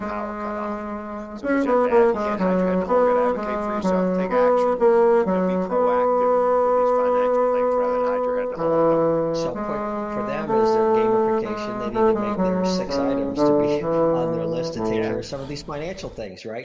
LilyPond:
\new Staff \with { instrumentName = "bassoon" } { \time 4/4 \tempo 4 = 126 gis2. cis'8 b8 | ais8 gis8 fis4 b4 gis4 | fis4 b4 ais4 fis4 | b1~ |
b2 e2 | gis2 a2 | gis4 a8 gis8 fis4 cis4 | d4 e2 a,4 | }